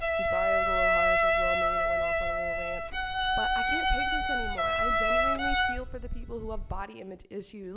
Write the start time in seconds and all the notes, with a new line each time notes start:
0.00 E5
2.91 F#5
4.57 E5
5.37 F#5